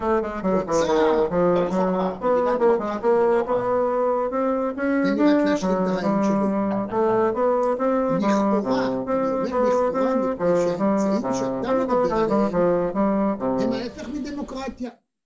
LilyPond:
\new Staff \with { instrumentName = "bassoon" } { \time 4/4 \tempo 4 = 139 a8 gis8 fis8 e8 dis4 f4 | fis4 b4 ais8 gis8 ais4 | b2 c'4 cis'4 | d'4 fis4 g2 |
a4 b4 c'4 g4 | c4 c'4 b4 c'4 | f4 g4 c4 c'8 b8 | a8 g8 f4 g4 c4 | }